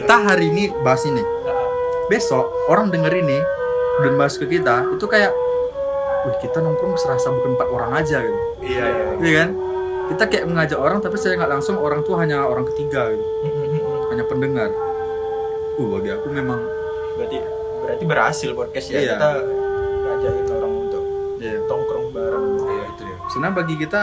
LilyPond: \new Staff \with { instrumentName = "horn" } { \time 4/4 \tempo 4 = 84 gis'4 ais'4 b'4 ais'8 b'8 | cis''4 b'4 fis'4 b'4 | cis''4 b'2 ais'4 | fis'2. a'4~ |
a'1~ | a'1~ | a'2. g'4~ | g'2 a'4 g'4 | }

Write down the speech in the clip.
kita hari ini bahas ini. Besok orang denger ini dan bahas ke kita itu kayak wih kita nongkrong serasa bukan empat orang aja gitu. Iya iya iya. Kan? Kita kayak mengajak orang tapi saya nggak langsung orang tuh hanya orang ketiga gitu. Hanya pendengar. Uh bagi aku memang berarti berarti berhasil podcast ya. Iya. kita ngajakin orang untuk iya. Tongkrong bareng. Iya itu dia. Sebenarnya bagi kita